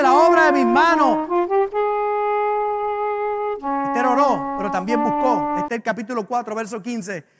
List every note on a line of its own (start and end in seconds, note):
0.01 0.85 F4
0.86 1.26 D#4
1.26 1.46 F4
1.46 1.67 G4
1.71 3.57 G#4
3.57 4.84 C#4
4.84 5.68 D4